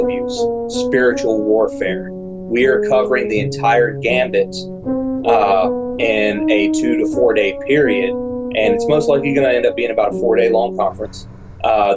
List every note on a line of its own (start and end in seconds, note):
0.00 0.36 B3
0.36 0.73 A#3
0.73 1.10 B3
1.10 1.85 C#4
1.85 2.60 F#3
2.60 3.35 G#3
3.36 4.08 C#3
4.08 4.83 F#3
4.85 5.23 C4
5.25 5.61 A#3
5.61 5.98 B3
5.99 6.35 C#4
6.35 7.10 D#4
7.12 7.83 C#4
7.83 8.58 B3
8.62 9.36 A#3
9.36 10.10 C#4
10.10 10.85 F#3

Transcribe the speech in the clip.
abuse, spiritual warfare. We are covering the entire gambit uh, in a two to four day period. And it's most likely going to end up being about a four day long conference. Uh,